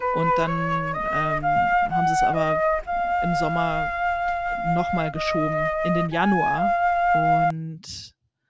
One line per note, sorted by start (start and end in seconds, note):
0.00 0.46 B4
0.47 0.93 C#5
0.93 1.40 D#5
1.42 1.89 F5
1.89 2.33 F#5
2.33 2.80 D#5
2.86 5.13 F5
5.13 6.07 D#5
6.11 6.57 G#5
6.57 7.50 F5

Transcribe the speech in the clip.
Und dann ähm, haben sie es aber im Sommer nochmal geschoben in den Januar. Und